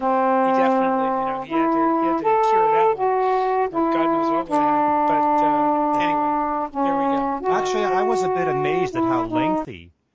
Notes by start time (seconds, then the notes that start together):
0.00 C4
1.47 E4
2.22 A4
2.94 F#4
3.69 E4
4.46 D4
6.70 C#4
7.40 F#4
8.90 E4
9.27 D#4